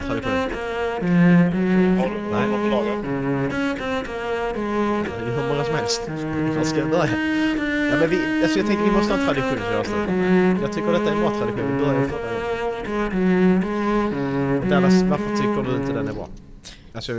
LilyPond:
\new Staff \with { instrumentName = "cello" } { \time 4/4 \tempo 4 = 119 cis'8 c'8 ais4 f4 fis4 | gis2 cis4 cis'8 c'8 | ais4 gis4 ais2 | dis2 dis'4 d'4 |
dis'4 gis4 cis'8 c'8 ais8 gis8 | fis4 gis2 cis4 | ais4. gis8 fis4 gis4 | cis4 fis4 gis4 cis4 | }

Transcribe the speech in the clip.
tradition? Jag drömde mardrömmar. Eh, Har du, har du någon på lager? Ja, det är ju hur många som helst. Var ska jag börja? Nej men vi, alltså jag tänkte vi måste ha en tradition som vi avslutar med. Jag tycker detta är en bra tradition, vi började förra gången ju. Mm. Men Dallas, varför tycker du inte den är bra? Alltså jag